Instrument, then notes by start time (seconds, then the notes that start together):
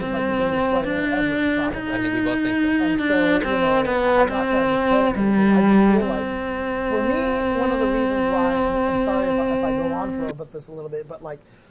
cello
0.00 C4
0.84 D4
1.74 D#4
2.98 D4
3.44 C4
3.85 B3
4.28 C4
5.15 G3
6.00 C4